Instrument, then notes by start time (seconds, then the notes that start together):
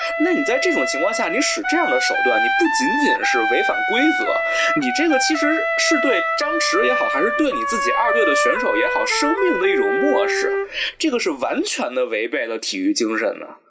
trumpet
0.00 E5
1.62 F#5
2.14 G5
2.64 A5
3.21 G5
3.73 F#5
4.25 E5
4.81 F#5
5.09 G5
5.34 E5
6.40 D5
7.50 C#5
8.03 D5
8.55 B4
9.10 A4
9.36 B4
9.62 G4